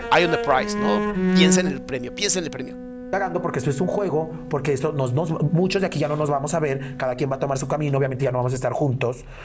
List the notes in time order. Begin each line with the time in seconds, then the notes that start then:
0.00 A#3
0.57 G#3
1.13 F#3
1.70 B3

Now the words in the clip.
Eye on the Prize, ¿no? Piensa en el premio, piensa en el premio. cagando porque esto es un juego, porque esto nos, nos- muchos de aquí ya no nos vamos a ver, cada quien va a tomar su camino, obviamente ya no vamos a estar juntos.